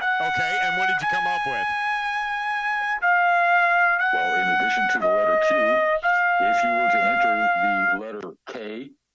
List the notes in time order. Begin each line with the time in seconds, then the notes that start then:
0.00 F#5
1.01 G#5
3.01 F5
3.99 F#5
5.00 D#5
6.03 F5